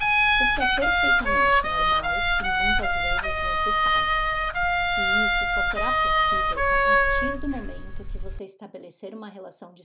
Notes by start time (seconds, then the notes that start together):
0.00 G#5
0.59 F#5
0.81 F5
1.24 C#5
1.62 D#5
2.02 F5
2.43 F#5
2.82 F5
3.22 D#5
4.54 F5
5.75 D#5
6.55 C#5